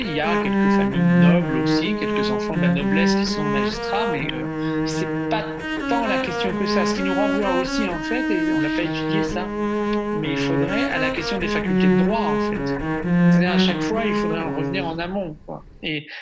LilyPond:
\new Staff \with { instrumentName = "cello" } { \time 4/4 \tempo 4 = 129 ais8 gis8 g4 f4 dis4 | gis4. f8 g4 gis4 | ais4 dis2. | dis'8 cis'8 c'8 ais8 gis4 cis'4 |
c'8 cis'8 dis'2 dis4 | gis2 cis4 cis'8 c'8 | ais8 gis8 fis4 gis4 cis8 dis8 | f4 fis8 dis8 gis4 cis4 | }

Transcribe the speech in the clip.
Il y a quelques familles nobles aussi, quelques enfants de la noblesse qui sont magistrats, mais euh, c'est pas tant la question que ça. Ce qui nous renvoie aussi, en fait, et on n'a pas étudié ça, mais il faudrait à la question des facultés de droit, en fait. C'est-à-dire à chaque fois, il faudrait en revenir en amont. Quoi. Et